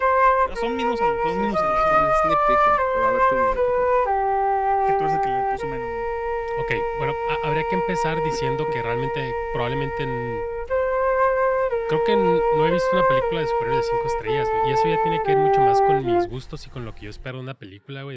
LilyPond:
\new Staff \with { instrumentName = "flute" } { \time 4/4 \tempo 4 = 118 c''4 ais'2 dis''4~ | dis''8 d''4 c''4. b'4 | g'2. ais'4~ | ais'1~ |
ais'1~ | ais'4 c''2 ais'4~ | ais'4 c''4 ais'2 | a'2 g'4. f'8 | }